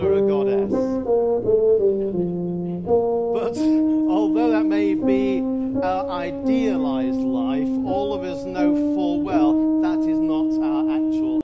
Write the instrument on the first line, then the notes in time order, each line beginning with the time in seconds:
tuba
0.00 G3
0.71 C4
1.05 A#3
1.44 A3
1.79 G3
2.12 F3
2.86 A#3
3.55 D#4
5.01 C4
5.74 C#4
6.43 C4
7.86 C#4
8.55 D4
9.31 D#4